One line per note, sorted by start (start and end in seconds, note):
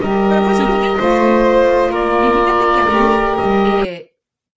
0.00 0.98 G3
0.00 0.97 G4
0.00 0.98 A#4
0.00 1.94 D#5
0.97 1.90 A3
0.97 2.89 F4
0.97 1.91 C5
1.90 2.86 A#3
1.90 3.84 A#4
1.90 3.36 D5
2.88 3.36 A3
2.88 3.85 G4
3.36 3.85 G3
3.36 3.85 D#5